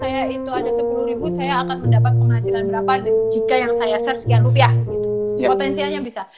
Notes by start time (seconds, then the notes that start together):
0.00 C4
0.60 A#3
1.21 F3
1.83 A#2
2.42 G3
3.03 A3
3.63 A#3
4.25 A#2
4.87 G#3
5.43 G3